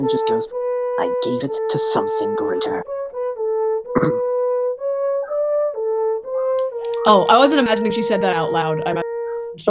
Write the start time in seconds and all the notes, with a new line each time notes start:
0.01 A4
0.51 B4
1.46 A4
2.85 C#5
3.12 B4
3.36 A4
3.84 B4
4.78 C#5
5.28 D5
5.74 A4
6.24 C5
6.71 A#4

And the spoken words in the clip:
and just goes, I gave it to something greater. Oh, I wasn't imagining she said that out loud. I imagined she,